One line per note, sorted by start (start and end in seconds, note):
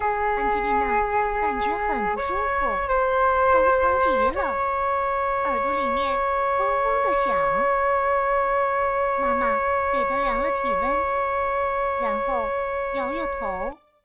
0.00 2.16 G#4
2.16 2.88 C#5
2.88 4.32 C5
4.34 13.73 C#5